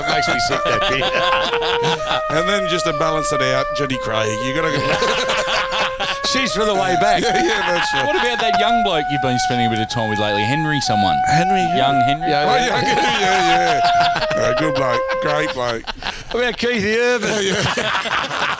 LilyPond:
\new Staff \with { instrumentName = "flute" } { \time 4/4 \tempo 4 = 123 f''4 d''4 c''4 ais'4 | dis''2 d''2 | c''1~ | c''16 cis''4 dis''8 f''16 fis''16 f''8 fis''8 gis''8.~ |
gis''4~ gis''16 f''4 fis''4.~ fis''16~ | fis''16 gis''2 fis''4.~ fis''16 | f''4 fis''4 gis''4 fis''4 | f''4 dis''4 c''2 | }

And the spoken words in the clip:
It makes me sick, that beard. and then just to balance it out, Jenny Craig. You got to go. She's for the way back. yeah, yeah, that's right. What about that young bloke you've been spending a bit of time with lately? Henry someone? Henry. Young Henry? Yeah, Oh, yeah, yeah, yeah. Uh, good bloke. Great bloke. What about Keithy Irvin?